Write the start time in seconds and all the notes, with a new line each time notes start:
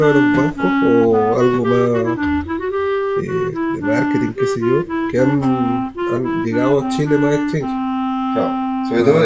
0.00 D4
0.54 C#4
1.09 B3
1.36 F#4
1.61 G4
1.91 F#4
2.03 E4
2.16 D4
2.45 E4
2.58 F#4
2.70 G4
3.24 F#4
3.51 E4
3.78 D4
4.35 G4
4.58 F4
4.85 E4
5.14 D4
5.37 C4
5.95 F4
6.20 E4
6.48 D4
6.76 C4
7.02 D4
7.59 C4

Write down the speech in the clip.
lo de los bancos o algo más eh, de marketing, qué sé yo, que han, han llegado a Chile más exchanges. Claro, Sobre todo Ah.